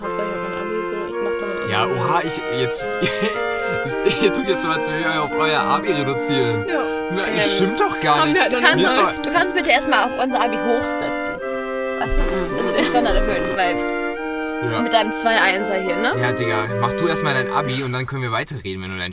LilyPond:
<<
  \new Staff \with { instrumentName = "trumpet" } { \time 4/4 \tempo 4 = 108 c''2 cis''2 | fis''4 f''8 dis''8 f''4 g''4~ | g''4 f''4 dis''8 f''4. | g''1~ |
g''4. gis''4 g''4 f''8~ | f''8 e''2 d''4 dis''8~ | dis''8 f''4 g''4 f''8 g''4 | f''4 dis''4 d''2 | }
  \new Staff \with { instrumentName = "clarinet" } { \time 4/4 a'2 ais'2 | dis''4 c''4 d''8 c''8 ais'4 | c''4. ais'4 c''8 ais'4~ | ais'1~ |
ais'4. c''4 d''4.~ | d''8 c''2 d''4 c''8~ | c''8 ais'2.~ ais'8 | c''8 d''8 g'8 a'8 b'2 | }
  \new Staff \with { instrumentName = "clarinet" } { \time 4/4 f'2. fis'4 | ais'4 gis'2 g'8 f'8 | dis'4. d'8 dis'4 d'4 | dis'1~ |
dis'2~ dis'8 d'4.~ | d'8 g'2.~ g'8~ | g'8 f'4 dis'2~ dis'8~ | dis'8 d'8 dis'8 f'8 g'2 | }
  \new Staff \with { instrumentName = "bassoon" } { \time 4/4 f2 ais8 gis8 fis8 f8 | dis4 gis4 ais4 dis'8 d'8 | c'8 ais8 gis8 ais8 g8 gis8 ais4 | dis2.~ dis8 dis'8~ |
dis'8 d'4 c'4 b4.~ | b8 c'2 b4 c'8~ | c'8 d'4 dis'2 c'8 | a8 b8 c'4 g2 | }
>>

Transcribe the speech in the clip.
Hauptsache ich habe mein Abi so, ich mache damit eh Ja, nichts mehr. oha, ich jetzt. ihr tut jetzt so, als würde ich euch auf euer Abi reduzieren. Ja. Na, Ähm, Das stimmt doch gar nicht. wir halt Du kannst, doch- du kannst bitte erstmal auf unser Abi hochsetzen. Weißt du? Also den Standard erhöhen, weil ja. mit deinem 2-1er hier, ne? ja, Digga, mach du erstmal dein Abi und dann können wir weiterreden, wenn du deinen